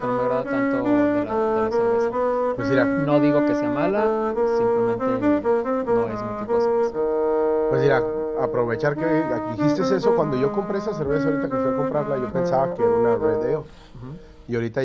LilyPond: \new Staff \with { instrumentName = "bassoon" } { \time 4/4 \tempo 4 = 141 b4 cis'4 d'4 a4 | ais4 b4 cis'4~ cis'16 d'8.~ | d'4~ d'16 a4 ais4. c'16~ | c'16 d'8 ais8 c'8 ais8 gis4 ais8.~ |
ais16 dis2.~ dis8.~ | dis4 dis'4. d'8 c'8 ais8 | gis2 cis'4 c'4 | gis4 f4 ais4 dis4 | }